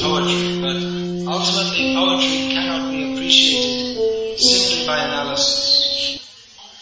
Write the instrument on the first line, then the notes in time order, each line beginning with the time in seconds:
tuba
0.00 F3
1.78 C4
3.51 B3
3.94 A3
4.42 B3
5.28 C#4